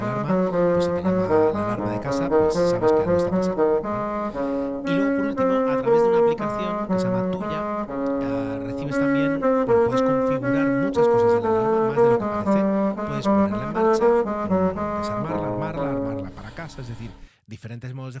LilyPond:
\new Staff \with { instrumentName = "bassoon" } { \time 4/4 \tempo 4 = 118 gis8 fis8 f4 fis8 dis8 gis8 gis,8 | cis8 dis8 f8 dis8 f8 fis8 dis8 gis8~ | gis8 cis4 cis'4 c'4 ais8~ | ais8 gis4 fis4 gis4 cis8~ |
cis4. cis'4 c'8 ais8 c'8~ | c'8 cis'4 ais4 a4 ais8 | gis8 g4 gis8 g8 gis8 a8 ais8 | gis8 fis8 gis4 gis,4 cis4 | }